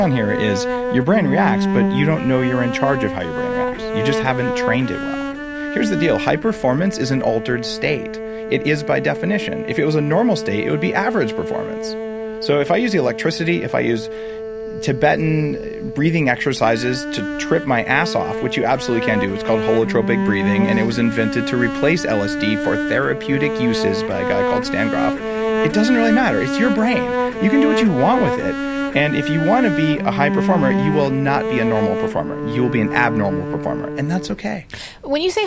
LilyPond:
\new Staff \with { instrumentName = "cello" } { \time 4/4 \tempo 4 = 56 b4 g4 c'4 b8 a8 | b8 cis'8 d'4 a2~ | a1~ | a2.~ a8 d'8~ |
d'8 a4 b8 a8 g4 cis'8~ | cis'8 d'4 a4 b8 cis'8 a8 | d'8 cis'8 b8 a8 b8 cis'8 d'4 | g4 a4 d2 | }